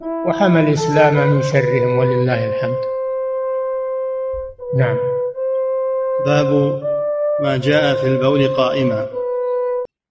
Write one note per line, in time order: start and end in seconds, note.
0.00 0.76 E4
0.76 1.13 A4
1.13 1.32 B4
1.33 1.52 C5
1.52 2.28 B4
2.29 4.56 C5
4.58 5.34 B4
5.34 6.81 C5
6.81 7.57 D5
7.60 9.11 C5
9.11 9.85 B4